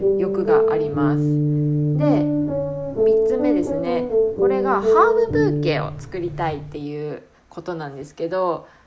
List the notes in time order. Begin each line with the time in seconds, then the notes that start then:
0.00 G3
0.45 A3
0.93 D3
1.99 D4
2.47 C#4
2.95 A3
3.39 D4
3.66 C#4
3.86 B3
4.09 A3
4.37 G3
4.82 A3
5.30 D3